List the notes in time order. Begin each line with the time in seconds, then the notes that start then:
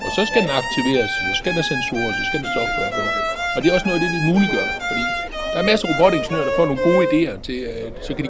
0.00 A5
0.46 A#5
0.93 G5
1.44 G#5
1.94 G5
2.43 F5
2.91 E5
3.36 F5
3.62 G5
3.84 G#5
4.35 G5
4.79 F5
5.31 D#5
5.84 F5
6.02 D#5
6.29 C#5
6.75 C5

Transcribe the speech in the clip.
Og så skal den aktiveres, så skal der sensorer, så skal der software på. Og det er også noget af det, vi muliggør, fordi der er masser af robotingeniører, der får nogle gode idéer til, at så kan de